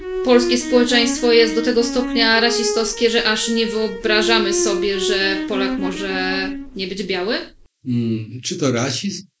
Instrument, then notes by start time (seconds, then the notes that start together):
viola
0.00 F#4
0.31 F4
0.60 D#4
0.88 C#4
1.16 D#4
1.77 C#4
2.31 G#4
2.92 A#4
4.03 F4
4.90 F#4
5.21 D#4
5.50 C4
5.78 C#4
5.94 D#4
6.07 C#4